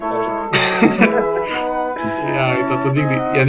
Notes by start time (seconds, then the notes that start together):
0.00 A3 E4 A4 C#5
0.26 G#3
0.50 F#3 F#4 D#5
0.96 E3 G#4 B4 E5
1.45 B3 D#4 F#5
1.94 E4 G#5
2.24 D#4
2.45 C#4 C#5 A5
2.94 C4 D#4 D#5 G#5
3.17 F#5